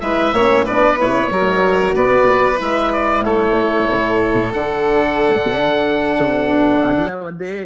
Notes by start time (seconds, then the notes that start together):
0.00 G#3 E4 B4 E5
0.32 A#3 C#4 C#5
0.64 B3 D4 B4 D5
0.97 E4 C#5
1.30 F#3 F#4 A#4
1.95 B3 B4 D5
2.57 G#3 E4 E5
2.92 D5
3.23 A3 A4 C#5
3.89 A2
4.53 D3 D4 F#5
6.46 D4